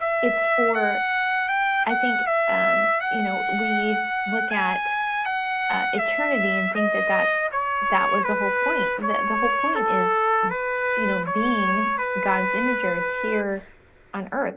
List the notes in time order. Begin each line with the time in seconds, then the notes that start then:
0.00 E5
0.74 F#5
1.48 G5
1.89 F#5
2.26 E5
3.00 F#5
4.50 G#5
5.25 F#5
5.98 E5
6.74 D#5
7.51 C#5
8.24 B4
9.01 C#5
9.75 A4
10.50 B4
11.26 C#5
11.98 B4